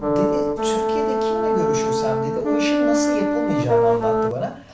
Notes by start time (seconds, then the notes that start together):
0.00 D3
0.56 A3
2.43 D4
3.67 A#3
3.99 A3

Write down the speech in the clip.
dedi Türkiye'de kimle görüşürsem dedi o işin nasıl yapılmayacağını anlattı bana.